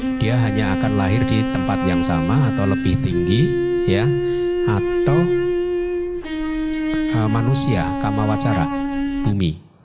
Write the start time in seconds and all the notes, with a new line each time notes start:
0.00 C4
3.11 F4
6.24 D#4
7.26 C#4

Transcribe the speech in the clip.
dia hanya akan lahir di tempat yang sama atau lebih tinggi ya atau eh, manusia kama wacara bumi